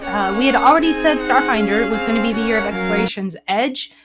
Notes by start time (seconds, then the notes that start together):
0.00 A#3 C#4 C#5 F#5
0.77 C4 D#4 G#4 G#5
1.19 F#5
1.53 C#4 F5
1.92 C4
2.29 A#3 C#5 F#5
2.71 F#3 A#4 F5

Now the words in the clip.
Uh, we had already said Starfinder was going to be the year of exploration's edge.